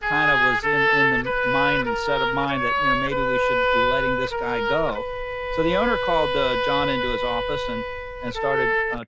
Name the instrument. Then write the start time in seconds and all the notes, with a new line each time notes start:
oboe
0.01 G#4
0.62 A4
1.24 B4
1.85 A#4
2.48 C#5
3.10 B4
4.30 A#4
4.94 B4
8.34 A4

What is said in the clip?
kind of was in in the mind and set of mind that you know maybe we should be letting this guy go. So the owner called uh, John into his office and and started uh,